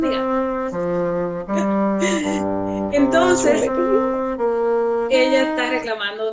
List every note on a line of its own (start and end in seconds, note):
0.01 0.72 C4
0.72 1.45 F3
1.47 2.20 G3
2.21 2.94 G2
2.95 3.65 C3
3.65 4.37 C4
4.37 5.10 A#3
5.11 5.84 D#4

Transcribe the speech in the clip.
mi gata? Entonces, ella está reclamando